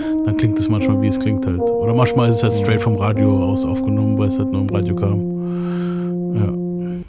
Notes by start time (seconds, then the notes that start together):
0.00 D#4
0.79 C4
1.58 A#3
3.15 C4
4.69 F3